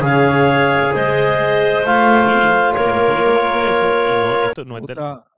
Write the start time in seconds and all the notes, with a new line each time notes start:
0.00 C#3 G#4 C#5 F5
0.93 G#3 C5 D#5
1.84 A3 F4 F5
2.73 A#3 A#4 C#5